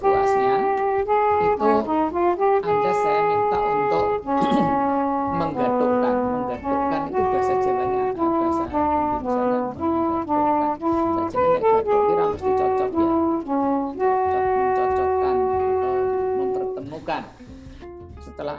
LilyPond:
\new Staff \with { instrumentName = "saxophone" } { \time 4/4 \tempo 4 = 114 g'2 gis'4 cis'8 dis'8 | f'8 g'8 gis'2. | cis'2~ cis'8 b4.~ | b8 cis'4 fis'2 e'8~ |
e'8 d'4 b4 e'4 d'8~ | d'8 e'4 b'8 a'8 gis'4 fis'8~ | fis'8 e'4 cis'4 fis'4.~ | fis'1 | }